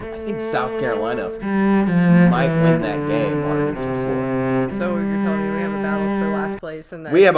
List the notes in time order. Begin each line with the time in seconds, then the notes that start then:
0.00 A3
1.42 G3
1.87 F3
2.35 E3
2.80 D3
3.75 C3
4.70 G3